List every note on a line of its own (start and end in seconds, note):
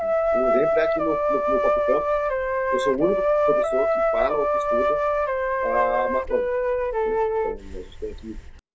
0.00 0.98 E5
0.98 2.29 D5
2.29 2.95 C5
2.99 3.63 D5
3.63 4.28 E5
4.28 5.26 D5
5.26 6.25 C5
6.28 6.92 B4
6.92 7.58 A4